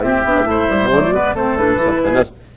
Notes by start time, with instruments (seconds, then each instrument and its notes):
0.00 bassoon C4, clarinet C4, oboe G4, flute E5
0.24 bassoon B3, clarinet D4
0.44 bassoon A3, clarinet E4, oboe C5
0.69 bassoon G3
0.91 bassoon F#3, clarinet A3, flute D5
1.10 bassoon G#3, clarinet B3, oboe B4
1.34 bassoon A3, clarinet C4, oboe A4, flute C5
1.57 clarinet D4, flute B4
1.75 bassoon E3, clarinet E4
2.03 oboe G#4